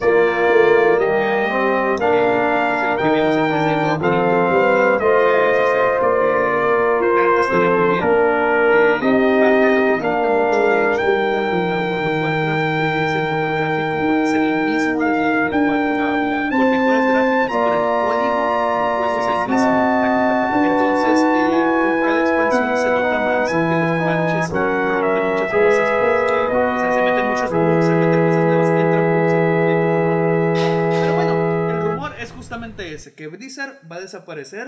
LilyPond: <<
  \new Staff \with { instrumentName = "trumpet" } { \time 4/4 \tempo 4 = 60 d''4 dis''4 f''4 g''4 | f''4 dis''4 d''4 c''4 | ais'4 dis''4 f''4 g''4~ | g''2. f''8 g''8~ |
g''8 a''4 ais''2 a''8~ | a''4. gis''4 fis''4 gis''8~ | gis''8 fis''8 e''4. dis''4 e''8~ | e''1 | }
  \new Staff \with { instrumentName = "horn" } { \time 4/4 f'4 g'4 ais'2 | a'8 b'8 c''4. ais'4 a'8 | ais'4 g'4 ais'2~ | ais'1~ |
ais'8 c''4 d''2 dis''8~ | dis''8 b'2.~ b'8~ | b'8 ais'4 b'2~ b'8~ | b'1 | }
  \new Staff \with { instrumentName = "trombone" } { \time 4/4 ais4. c'8 d'4 dis'8 d'8 | c'4 f'2~ f'8 c'8 | d'4 dis'4 d'4 dis'4~ | dis'1~ |
dis'4. f'2 fis'8~ | fis'2 e'4 dis'8 e'8 | dis'8 cis'4 gis'4 fis'4 gis'8~ | gis'1 | }
  \new Staff \with { instrumentName = "tuba" } { \time 4/4 ais8 a8 g4 ais4 dis4 | f8 g8 a4 ais4 f'8 f8 | ais4 c'4 ais8 gis8 g8 f8 | dis2 dis'4. d'8~ |
d'8 c'4 ais2 c'8~ | c'8 d'8 dis'8 e'4 b4 e8~ | e8 fis4 gis8 ais8 b4 e8~ | e1 | }
>>